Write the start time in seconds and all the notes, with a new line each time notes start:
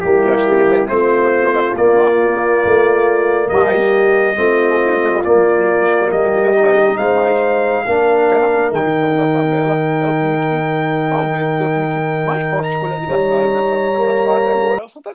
0.00 G3 A#3 E4 G4
0.88 A3 C4 F4 C5
1.76 A#3 D5
2.64 A3
3.48 G3 G4 D#5
4.35 A3 C4 F4
5.24 A#3 D5
6.10 G3 G4 D#5
6.55 D#4
6.97 G#3 C5 F5
7.85 A#3 D4 A#4
8.72 D#3 D#4 G5
12.63 A#5
13.07 G3 C#5
13.94 A#3